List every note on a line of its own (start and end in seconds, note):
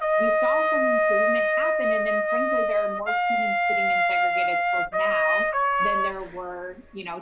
0.00 3.05 D#5
3.05 4.89 F5
4.92 5.52 D#5
5.52 6.13 C#5